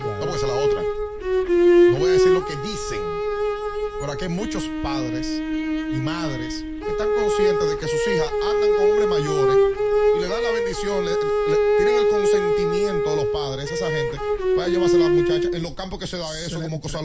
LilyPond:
\new Staff \with { instrumentName = "viola" } { \time 4/4 \tempo 4 = 123 gis'2~ gis'8 fis'8 f'4 | fis'4 gis'2.~ | gis'4 dis'2.~ | dis'2 gis'2 |
ais'4 gis'2 g'4 | gis'4 ais'4 gis'2~ | gis'1 | ais'4 gis'8 fis'8 f'2 | }